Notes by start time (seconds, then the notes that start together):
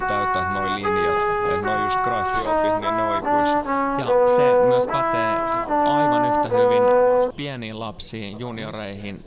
0.00 F#4
0.83 G#4
1.63 F#4
2.44 D#4
2.82 E4
3.24 D4
3.64 C#4
4.06 B3
4.89 E4
5.68 D4
6.50 B3